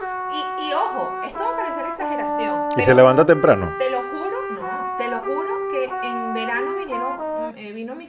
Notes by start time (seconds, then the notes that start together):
0.00 F#4
1.34 E4
1.98 D4
3.29 G4
4.61 F#4
5.22 G4
5.90 F#4
6.54 G4
6.90 F4
7.18 D#4